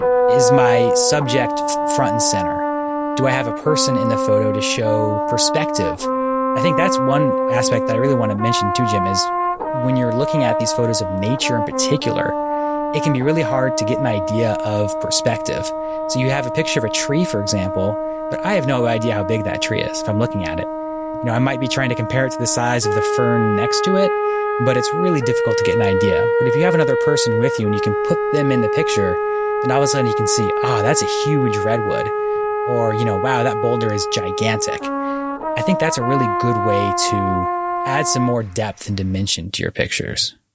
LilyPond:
\new Staff \with { instrumentName = "trombone" } { \time 4/4 \tempo 4 = 50 b4 d'2 c'4 | d'4 c'2 f'4 | dis'4. d'16 c'16 d'4 dis'4~ | dis'1~ |
dis'2. gis'4~ | gis'4 ais'2 gis'4~ | gis'1~ | gis'4 cis'8 dis'8 f'2 | }